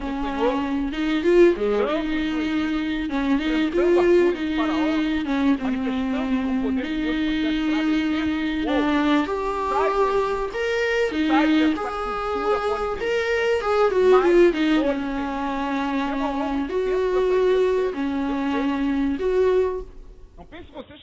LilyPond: \new Staff \with { instrumentName = "viola" } { \time 4/4 \tempo 4 = 97 cis'4. dis'8 f'8 gis8 dis'4~ | dis'4 cis'8 dis'8 f'4 dis'4~ | dis'8 cis'8 c'2 dis'4~ | dis'2 d'4 g'4~ |
g'4 ais'4 dis'4 gis'4~ | gis'4 ais'4 gis'8 fis'8 f'8 dis'8 | cis'2. fis'4~ | fis'4 cis'2 fis'4 | }